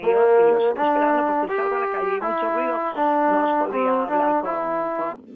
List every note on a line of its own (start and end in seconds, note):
0.02 0.76 A#3
0.76 1.48 D4
1.48 2.21 G4
2.21 2.95 E4
2.95 3.69 D4
3.72 4.07 C4
4.07 4.44 D4
4.44 5.16 E4